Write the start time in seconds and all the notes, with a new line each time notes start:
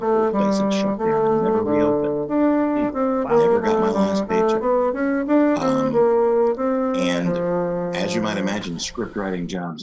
0.00 A3
0.32 G3
0.97 A3
1.63 D3
2.27 D4
2.93 C4
3.28 A#3
3.60 A3
3.92 G3
4.28 A3
4.60 B3
4.92 C#4
5.27 D4
5.60 C4
5.92 A#3
6.56 C4
7.24 F3